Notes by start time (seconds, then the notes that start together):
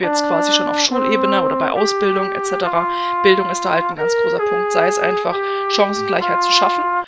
0.02 D4
0.91 C4
1.75 G4
2.64 F4
3.96 A#4
4.38 G#4
5.30 G4
6.20 F4